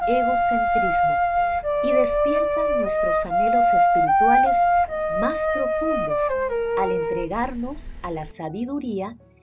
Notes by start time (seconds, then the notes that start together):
0.00 F5
1.63 D5
2.83 D#5
3.29 F5
4.06 G5
4.46 F5
4.87 D#5
6.08 D5
6.29 C5
6.49 A#4